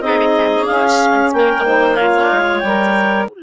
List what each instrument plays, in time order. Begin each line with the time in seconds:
0.00 bassoon C4, saxophone D#4, clarinet G#4 D#5
0.66 saxophone C#4, bassoon C#4, clarinet F5
1.32 bassoon A#3, clarinet A#4 G5
1.65 saxophone D#4, clarinet C5
1.94 saxophone F4, clarinet C#5 F5
2.32 bassoon G#3
2.58 bassoon G3, clarinet G5
2.66 saxophone A#4